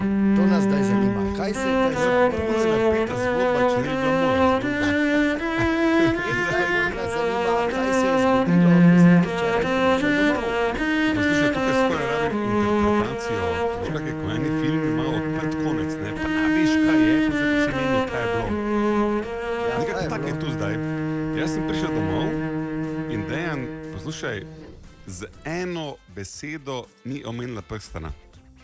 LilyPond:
\new Staff \with { instrumentName = "cello" } { \time 4/4 \tempo 4 = 78 g2 c'8 b8 a4 | b4 c'4 d'4 e'4 | f'4 ais4 c'4 f4 | ais8 c'8 d'8 ais8 dis'8 d'8 c'8 ais8 |
gis4 ais4 dis2~ | dis4 dis'4. d'8 c'8 ais8 | gis4 ais4 dis2~ | dis1 | }